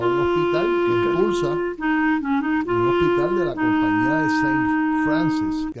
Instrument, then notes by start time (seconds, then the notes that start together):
clarinet
0.00 F4
1.78 D#4
2.21 C#4
2.40 D#4
2.65 F4
3.53 D#4